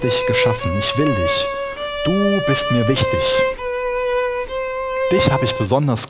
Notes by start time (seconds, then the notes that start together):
0.00 B4
0.58 C#5
1.76 D5
2.95 C5
3.57 B4
4.47 C5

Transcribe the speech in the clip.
dich geschaffen, ich will dich, du bist mir wichtig dich habe ich besonders